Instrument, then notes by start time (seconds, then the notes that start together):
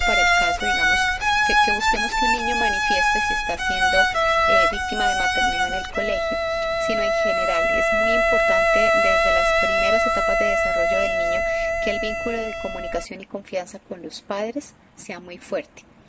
violin
0.00 F5
0.59 F#5
1.20 G#5
1.80 A5
1.95 G#5
2.11 A5
2.38 G#5
3.58 F#5
4.14 E5
4.72 F#5
5.94 E5